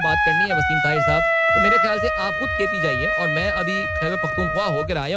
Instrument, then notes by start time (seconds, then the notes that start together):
trumpet
0.00 G#5
0.49 F#5
0.95 E5
1.87 D#5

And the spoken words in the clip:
बात करनी है, वसीम ताहिर साहब। तो मेरे ख्याल से आप खुद केपी जाइए और मैं अभी खैबर पख्तूनख्वा होकर आया